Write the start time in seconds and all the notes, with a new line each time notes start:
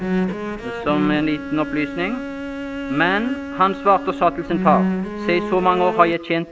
0.00 F#3
0.31 G#3
0.59 A#3
0.87 F#3
1.16 C#4
4.49 F#3
5.03 G#3
5.58 A3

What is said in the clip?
som en liten opplysning. Men han svarte og sa til sin far, Se, så mange år har jeg tjent